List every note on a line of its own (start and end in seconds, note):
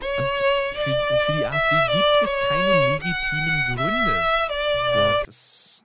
0.01 0.75 C#5
0.75 1.50 D5
1.51 1.88 E5
1.88 2.25 D5
2.25 3.00 C#5
3.00 3.75 F#5
3.77 4.48 E5
4.48 5.23 D5